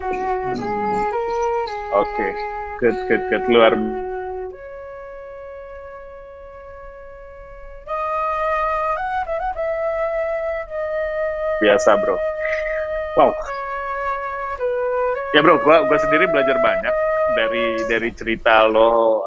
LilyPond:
\new Staff \with { instrumentName = "flute" } { \time 4/4 \tempo 4 = 107 fis'4 gis'4 ais'4 gis'4~ | gis'4 fis'2. | cis''1~ | cis''2 dis''2 |
fis''8 e''16 fis''16 e''2 dis''4~ | dis''1 | cis''2 b'4 cis''4 | dis''4 e''4 dis''4 cis''4 | }